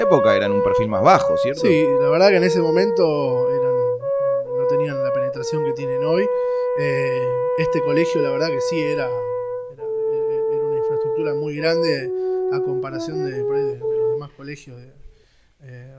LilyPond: \new Staff \with { instrumentName = "horn" } { \time 4/4 \tempo 4 = 135 cis''4 b'4 cis''4. b'8~ | b'4 ais'2 b'4~ | b'4 cis''4 b'4 cis''4 | ais'4 b'2.~ |
b'1~ | b'2 a'2~ | a'2 b'4 fis'4~ | fis'4 e'8 fis'8 gis'4 a'4 | }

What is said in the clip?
época eran un perfil más bajo, ¿cierto? Sí, la verdad que en ese momento eran, no tenían la penetración que tienen hoy. Eh, este colegio, la verdad que sí, era, era, una infraestructura muy grande a comparación de, los demás colegios eh,